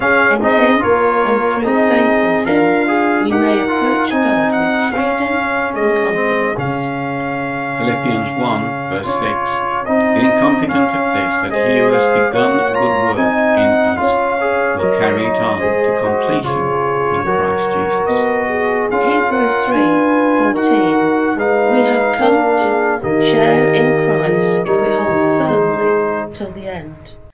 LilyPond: <<
  \new Staff \with { instrumentName = "trumpet" } { \time 4/4 \tempo 4 = 73 f''8 dis''8 cis''4 dis''4 f''4 | fis''4 gis''8 fis''8 f''4 dis''4 | f''2. cis''4 | dis''4 f''4 dis''8 f''8 fis''8 ais''8 |
gis''8 fis''8 f''4 dis''2 | cis''2 dis''4 f''8 fis''8 | gis''4 fis''4 f''2 | dis''2 cis''4 c''4 | }
  \new Staff \with { instrumentName = "horn" } { \time 4/4 gis'4 ais'4 gis'4 f'4 | ais'4 gis'2.~ | gis'1~ | gis'2 c''4 cis''4 |
dis''4 cis''2 c''4 | gis'4 ais'4. gis'4 ais'8 | b'4 ais'4 b'4 ais'8 gis'8 | g'4. gis'8 ais'8 g'8 gis'4 | }
  \new Staff \with { instrumentName = "trombone" } { \time 4/4 cis'8 dis'8 f'4 dis'4 ais'8 gis'8 | g'8 f'8 dis'4 cis'4. c'8 | cis'2. f'4 | dis'4 cis'4 gis'4 fis'8 f'8 |
dis'4 f'8 gis'8 ais'8 dis'8 gis'8 fis'8 | f'4 fis'2 f'4~ | f'4 fis'4 dis'4 d'4 | ais2 dis'2 | }
  \new Staff \with { instrumentName = "tuba" } { \time 4/4 cis'8 c'8 ais4 c'4 d'4 | dis'4 c'4 cis'4 gis4 | cis2. cis'4 | c'4 cis'4 gis4 ais4 |
c'4 cis'4 fis4 gis4 | cis4 fis4 b4 cis'4 | d'4 dis'4 gis4 ais4 | dis4. f8 g8 dis8 gis4 | }
>>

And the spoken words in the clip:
In him and through faith in him we may approach God with freedom and confidence. Philippians 1 verse 6 Being confident of this, that he who has begun a good work in us will carry it on to completion in Christ Jesus. Hebrews 3:14 We have come to share in Christ if we hold firmly till the end